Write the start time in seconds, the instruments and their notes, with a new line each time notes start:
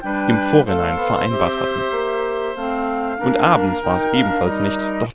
0.00 bassoon G3, clarinet D4, oboe B4, flute G5
0.65 bassoon A3, clarinet A4, oboe C5, flute F5
0.96 bassoon B3
1.29 bassoon C4, clarinet G4, flute E5
1.91 bassoon A#3
2.55 bassoon A3, clarinet C4, flute F5
3.17 bassoon A#3, clarinet D4, oboe A#4
3.82 bassoon D#3, clarinet D#4, flute G5
4.12 clarinet D4, flute F5
4.42 bassoon G3, clarinet D#4, flute D#5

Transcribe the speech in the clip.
im Vorhinein vereinbart hatten. Und abends war es ebenfalls nicht, doch